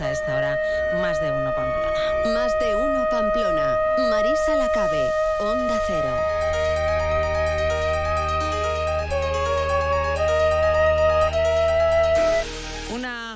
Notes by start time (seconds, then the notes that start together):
0.00 D#5
9.08 C#5
10.16 D#5
11.31 E5